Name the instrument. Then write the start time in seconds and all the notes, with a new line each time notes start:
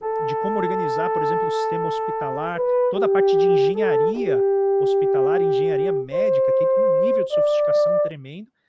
horn
0.01 A4
2.55 B4
2.94 G4
3.74 A4
4.15 G4
6.11 C5
7.30 D5